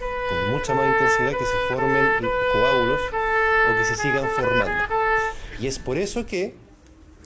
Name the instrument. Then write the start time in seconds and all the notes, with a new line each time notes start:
oboe
0.00 B4
0.67 A4
1.31 B4
1.77 A4
2.22 B4
3.12 A4
3.97 G#4
4.22 A4
4.42 B4
4.65 G#4
4.89 A4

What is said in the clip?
con mucha más intensidad que se formen coágulos o que se sigan formando. Y es por eso que,